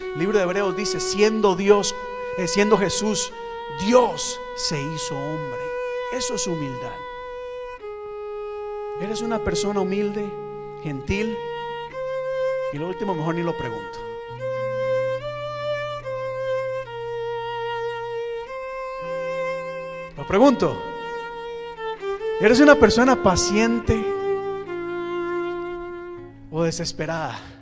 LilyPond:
\new Staff \with { instrumentName = "violin" } { \time 4/4 \tempo 4 = 73 fis'2 b'2 | ais'4 b'2.~ | b'4. gis'2~ gis'8~ | gis'4. ais'4 c''4 ais'8~ |
ais'4. c''4 d''4 c''8~ | c''8 ais'2 c''4.~ | c''8 ais'2 a'16 g'16 a'4 | f'4 g'4 f'2 | }